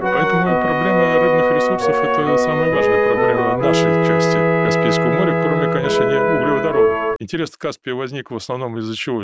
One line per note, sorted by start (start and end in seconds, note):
0.00 0.45 F#3
0.00 2.69 F#4
0.00 0.21 B4
0.00 0.45 F#5
0.21 0.44 A#4
0.45 1.80 B3
0.45 1.80 B4
0.45 1.79 D#5
1.79 2.24 A#3
1.79 2.24 C#5
1.79 2.23 C#5
2.23 2.69 B3
2.23 6.71 B4
2.23 3.59 D#5
2.71 3.15 G#3
2.71 3.16 G#4
3.15 3.60 B3
3.15 3.36 A4
3.36 3.58 F#4
3.59 5.83 E3
3.59 5.83 G#4
3.59 5.82 E5
5.82 6.72 G#3
5.82 7.16 E4
5.82 6.71 B4
6.71 7.16 A3
6.71 7.16 A4
6.71 7.16 C#5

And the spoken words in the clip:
Поэтому проблема рыбных ресурсов– это самая важная проблема нашей части Каспийского моря, кроме, конечно, не углеводородов. Интерес к Каспия возник в основном из-за чего?